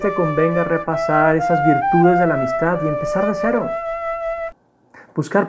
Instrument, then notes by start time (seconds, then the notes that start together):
flute
0.00 D5
0.89 E5
1.37 F5
1.81 G5
2.03 F5
2.25 E5
2.71 D5
3.60 E5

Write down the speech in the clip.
te convenga repasar esas virtudes de la amistad y empezar de cero. Buscar